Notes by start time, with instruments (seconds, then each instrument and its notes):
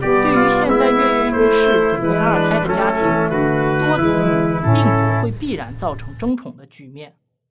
0.00 tuba G3, saxophone B3, trumpet G4, oboe D5
0.35 trumpet F4
0.65 tuba G#3, trumpet E4, oboe E5
1.31 saxophone A3, tuba A3, oboe C5
1.97 tuba E3, saxophone G#3, oboe B4
2.33 trumpet D4
2.64 tuba F#3, saxophone A3, trumpet C#4, oboe A4
2.99 tuba E3
3.29 tuba D3, trumpet F#4, oboe B4
3.96 tuba E3, saxophone G#3, trumpet E4
4.62 tuba A2, saxophone C#4, oboe A4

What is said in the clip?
对于现在跃跃欲试准备二胎的家庭，多子女并不会必然造成争宠的局面，